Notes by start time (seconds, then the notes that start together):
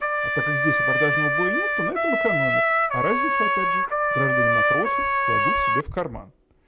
0.00 D5
1.94 E5
2.89 C#5
3.90 D5
4.84 C#5